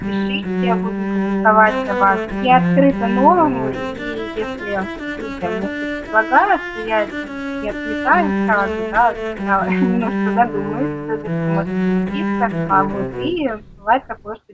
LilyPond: \new Staff \with { instrumentName = "cello" } { \time 4/4 \tempo 4 = 144 g4 fis4 g2 | c'8 b8 a8 g8 f4 g4 | c4 c'8 d'8 e'8 c'8 f'8 e'8 | d'8 cis'8 a8 d'4 e'4 f'8~ |
f'8 e'8 d'8 cis'4 d'4 g8~ | g8 a4 ais8 a8 g8 fis4 | g4 d2 e4 | fis4 g4 e8 d8 c8 b,8 | }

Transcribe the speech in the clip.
пишите, будем публиковать о вас. Я открыта новому, и если люди мне что-то предлагают, то я это не отметаю сразу, да, сначала немножко задумаюсь, что из этого может получиться, а вот и бывает такое, что